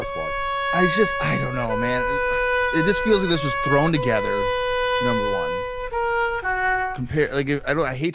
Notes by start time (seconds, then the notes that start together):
0.00 C#5
1.68 B4
3.34 C#5
3.94 B4
5.91 A#4
6.42 F#4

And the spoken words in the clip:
us why. I just, I don't know, man. It just feels like this was thrown together. Number one, compare like I don't, I hate